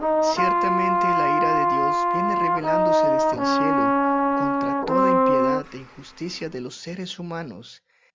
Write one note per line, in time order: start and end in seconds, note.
0.00 0.36 D#4
0.36 2.61 F4
2.62 3.36 D#4
3.36 4.86 C#4
4.88 5.63 C4